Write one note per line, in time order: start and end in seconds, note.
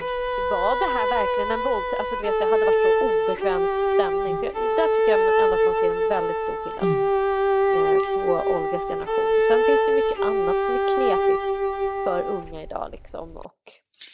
0.00 2.23 B4
2.23 3.36 A4
3.40 4.53 G4
4.53 6.79 A4
6.79 9.05 G4
9.05 10.16 A4
10.16 12.42 G4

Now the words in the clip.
och var det här verkligen en våldtäkt? Alltså du vet det hade varit så obekväm stämning. Så jag, där tycker jag ändå att man ser en väldigt stor skillnad mm. eh, på Olgas generation. Sen finns det mycket annat som är knepigt för unga idag liksom och